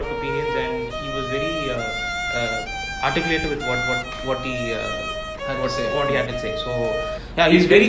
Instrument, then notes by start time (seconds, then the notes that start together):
violin
0.02 A#4
0.90 D#5
1.78 F5
2.65 G5
3.59 F5
4.03 D#5
5.38 C#5
6.29 D#5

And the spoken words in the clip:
of opinions and he was very uh, uh, articulated with what what what he. what, say. what he had to say. So, yeah, he's very.